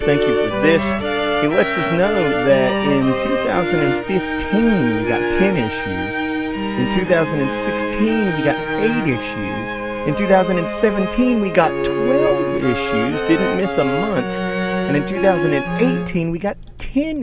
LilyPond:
<<
  \new Staff \with { instrumentName = "violin" } { \time 4/4 \tempo 4 = 119 d''4. e''8 f''4 g''4 | f''4 ais''4 dis''4 f''4 | g''2 gis''4 g''4~ | g''4 ais''4 gis''2 |
g''2 gis''2 | dis''2. cis''4~ | cis''4 f''4 fis''4 f''4 | fis''2 gis''2 | }
  \new Staff \with { instrumentName = "violin" } { \time 4/4 a'4 b'8 cis''8 d''4 e''4 | d''2 c''4 ais'4~ | ais'1~ | ais'2 c''2 |
ais'2 c''2~ | c''2. gis'4~ | gis'4 cis''4 dis''4 cis''4~ | cis''1 | }
  \new Staff \with { instrumentName = "viola" } { \time 4/4 fis'4 g'4 a'4 ais'4 | a'4 g'2 f'4 | dis'2 f'4 dis'4~ | dis'1~ |
dis'1 | gis'2. f'4~ | f'4 gis'4 a'4 gis'4 | ais'2 f'4 gis'4 | }
  \new Staff \with { instrumentName = "cello" } { \time 4/4 d'4 g4 d'4 cis'4 | d'4 g4 c'4 d'4 | dis'2 d'4 dis'4~ | dis'4 g4 gis2 |
dis'4 dis4 gis2~ | gis2. cis4~ | cis4 cis'4 c'4 cis'4 | fis2 cis'4 f4 | }
>>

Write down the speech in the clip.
Thank you for this. He lets us know that in 2015 we got 10 issues. In 2016 we got 8 issues. In 2017 we got 12 issues, didn't miss a month. And in 2018 we got 10